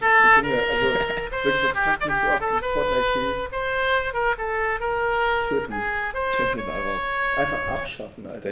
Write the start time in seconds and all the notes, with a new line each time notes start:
0.01 A4
0.43 A#4
1.31 C5
1.74 G4
2.00 D5
2.08 G4
2.40 A4
2.61 B4
3.52 C5
4.13 A#4
4.38 A4
4.80 A#4
5.70 G#4
6.13 C5
6.57 C#5